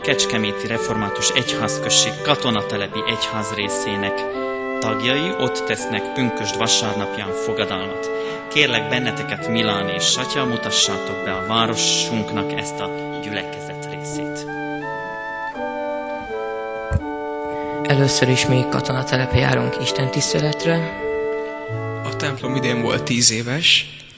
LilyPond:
<<
  \new Staff \with { instrumentName = "trumpet" } { \time 4/4 \tempo 4 = 83 d''1 | c''4 d''4 e''4 fis''4 | g''2 e''2 | fis''4 e''8 d''8 cis''8 d''8 e''4 |
fis''1 | g''8 a''4 g''2 fis''8~ | fis''2.~ fis''8 e''8~ | e''2. d''4 | }
  \new Staff \with { instrumentName = "horn" } { \time 4/4 b'4 a'8 b'8 c''4 b'4 | a'4 g'2 a'4 | g'8 a'8 b'4 a'2~ | a'4 gis'4 a'2~ |
a'1~ | a'4. d''4 cis''4 a'8~ | a'2~ a'8 b'4. | a'8 b'8 a'4. g'8 fis'4 | }
  \new Staff \with { instrumentName = "trombone" } { \time 4/4 g'4 a'4 g'8 fis'8 g'4 | e'4 d'4 c'2 | d'2 cis'2 | d'8 cis'8 b4 a4 cis'4 |
d'1~ | d'8 e'4 d'4 e'4 d'8~ | d'1~ | d'2 cis'4 a4 | }
  \new Staff \with { instrumentName = "tuba" } { \time 4/4 g4 fis4 d4 g4 | a4 b4 c'4 a4 | b4 g4 a2 | d4 e4 fis4 g8 fis8 |
e4 d2~ d8 d'8~ | d'8 cis'4 b4 a4 d'8~ | d'8 d4 d'8 cis'8 b8 a8 g8 | a8 g8 a4 a,4 d4 | }
>>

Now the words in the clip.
Kecskeméti Református Egyházközség katonatelepi egyház részének tagjai ott tesznek pünkösd vasárnapján fogadalmat. Kérlek benneteket, Milán és Satya, mutassátok be a városunknak ezt a gyülekezet részét. Először is még katonatelepe járunk Isten tiszteletre. A templom idén volt tíz éves.